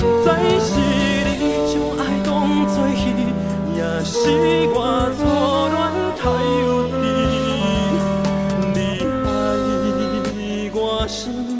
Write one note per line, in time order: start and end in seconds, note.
0.00 0.34 A#3
0.34 0.68 A3
0.68 1.36 G3
1.36 2.05 D3
2.06 4.12 G3
4.12 4.80 A#3
4.80 5.15 C4
5.17 5.50 D4
5.50 6.18 D#4
6.19 6.88 B3
6.89 7.57 C4
7.57 8.95 G3
8.96 10.33 C4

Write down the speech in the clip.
知是你将爱当作戏，也是我初恋太幼稚。你爱我心